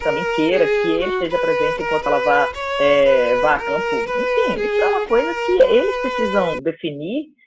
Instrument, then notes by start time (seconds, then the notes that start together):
violin
0.00 A#4
0.51 G#4
1.00 F#4
1.30 B4
1.78 A#4
2.02 B4
2.54 C#5
3.05 B4
3.58 A#4
4.06 B4
4.56 G#4
5.08 A#4
5.62 B4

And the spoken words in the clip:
também, queira que ele esteja presente enquanto ela vá, é, vá a campo. Enfim, isso é uma coisa que eles precisam definir